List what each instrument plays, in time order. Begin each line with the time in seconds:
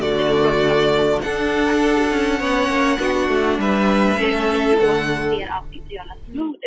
0.00 cello D3, viola A3, violin F#4 D5
1.21 viola D4, cello D4, violin A4 F#5
2.10 cello C#4
2.39 cello B3, viola C#4, violin C#5
2.68 cello A#3
2.98 cello B3, viola D4, violin F#4
3.28 cello A3
3.58 cello G3, violin B4 E5
4.17 cello A3, viola C#4, violin A4
4.78 cello D3, viola A3, violin F#5